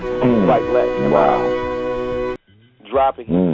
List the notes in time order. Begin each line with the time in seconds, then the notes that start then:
0.00 B2 D#4 F#4 B4